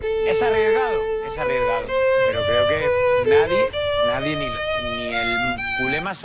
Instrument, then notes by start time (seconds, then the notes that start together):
violin
0.02 A4
1.37 B4
1.88 C5
2.33 D5
2.79 B4
3.24 A4
3.46 C5
3.73 D5
4.18 D#5
5.10 F5
5.57 G5